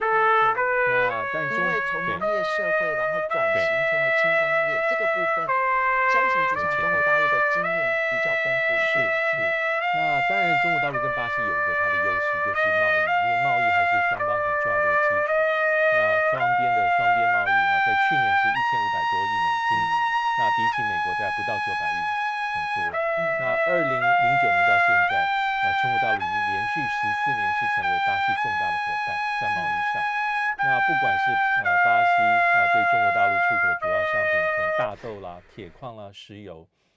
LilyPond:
\new Staff \with { instrumentName = "trumpet" } { \time 4/4 \tempo 4 = 55 a'8 b'8 cis''4 dis''4 e''4~ | e''4 c''4 d''4 e''4~ | e''4 f''4 d''4. dis''8 | f''4 d''4 dis''4 f''4 |
g''4 ais''2 gis''4~ | gis''4 e''4 f''4 g''4 | gis''4. g''8 gis''2 | g''4 f''2 dis''4 | }